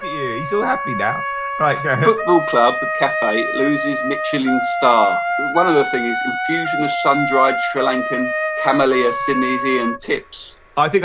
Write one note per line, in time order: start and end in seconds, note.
0.00 2.17 C#5
2.17 4.39 D#5
4.45 5.55 F5
5.55 6.64 F#5
6.64 7.75 F5
7.76 8.87 D#5
8.89 10.01 C#5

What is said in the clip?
at you. He's all happy now. Right, go ahead. Football club cafe loses Michelin star. One of the things is infusion of sun-dried Sri Lankan camellia sinensis and tips. I think